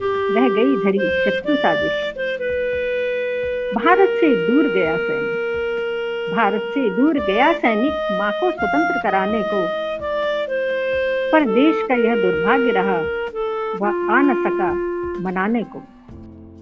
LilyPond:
\new Staff \with { instrumentName = "clarinet" } { \time 4/4 \tempo 4 = 126 g'2 c''4 d''4~ | d''8 c''8 b'2. | ais'1~ | ais'2. d''4 |
dis''2 f''4 dis''4~ | dis''4 d''4 c''2 | a'4 ais'2. | a'4 f'2. | }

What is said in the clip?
रह गई धड़ी शत्रु साजिश। भारत से दूर गया सैनिक भारत से दूर गया सैनिक माँ को स्वतंत्र कराने को। पर देश का यह दुर्भाग्य रहा, वह आ न सका मनाने को।